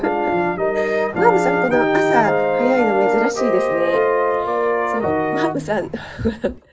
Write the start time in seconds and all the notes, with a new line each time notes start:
0.00 G#3 D4 F4 F5
0.32 F3
0.56 G3 D#4 A#4 D#5
1.13 F3 D4 G#4 F5
1.67 D#3 D#4 G4 G5
2.23 G#3 C5 F5
2.76 A#3 D4 A#4
3.35 G4 C5 D#5
3.91 A3 F4
4.44 A#3 A#4 D5
5.00 D#3 F#4 D#5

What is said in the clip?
マーブさん、この朝早いの珍しいですね。そう、マーブさん、